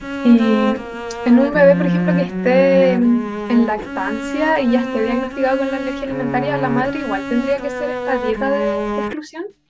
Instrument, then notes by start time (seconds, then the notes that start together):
cello
0.00 C#4
0.38 C4
0.76 A#3
1.54 F3
2.28 F#3
3.01 G#3
3.85 C#4
4.56 C4
5.31 C#4
6.10 C#3
6.85 C#4
7.58 B3
8.35 G#3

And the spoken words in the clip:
Y en un bebé, por ejemplo, que esté en lactancia y ya esté diagnosticado con la alergia alimentaria, la madre igual tendría que ser esta dieta de exclusión.